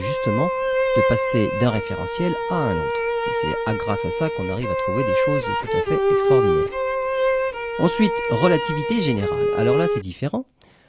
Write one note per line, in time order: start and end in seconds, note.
0.00 1.67 C5
1.67 4.58 A#4
4.62 5.41 C5
5.41 5.62 A#4
5.66 5.85 A4
5.85 6.68 G4
6.71 7.52 C5
7.52 9.19 A#4
9.20 10.02 G#4